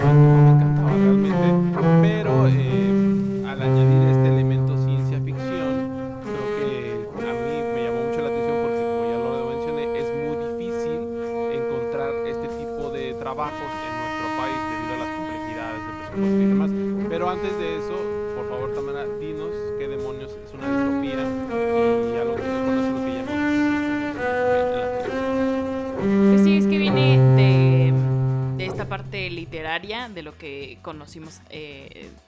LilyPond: \new Staff \with { instrumentName = "double bass" } { \time 4/4 \tempo 4 = 67 d4 g8 f8 e8 c8 g4 | c2 c'4 gis4 | ais1~ | ais2. dis'4~ |
dis'2 g4 gis4~ | gis2. cis'8 c'8 | ais4 c'4 d'4 b4 | c'4 g4 c2 | }